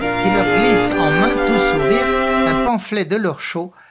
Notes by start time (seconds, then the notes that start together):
0.00 A#2 D4 A#4 F5
0.45 G#4
0.90 B3 G4 G5
1.37 F5
1.79 C4 E5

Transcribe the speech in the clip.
qui leur glissent en main tout sourire un pamphlet de leur show,